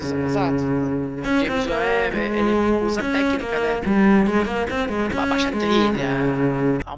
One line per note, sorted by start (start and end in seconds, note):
0.02 1.24 C#3
1.24 1.45 C#4
1.48 1.68 C4
1.68 2.10 A#3
2.13 2.98 G#3
3.01 3.39 C#4
3.39 3.82 A#3
3.85 4.26 G3
4.26 4.45 G#3
4.45 4.66 A#3
4.70 4.88 C4
4.88 5.09 G#3
5.13 5.52 C#4
5.52 5.95 G#3
5.96 6.81 C#3